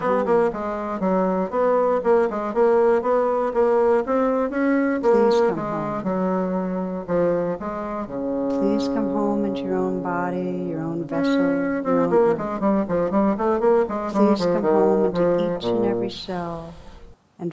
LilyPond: \new Staff \with { instrumentName = "bassoon" } { \time 4/4 \tempo 4 = 119 b8 ais8 gis4 fis4 b4 | ais8 gis8 ais4 b4 ais4 | c'4 cis'4 ais4 gis4 | fis2 f4 gis4 |
cis1~ | cis2 cis'4. c'8 | ais8 gis8 g8 f8 g8 a8 ais8 gis8 | g8 f8 dis4 f4 ais,4 | }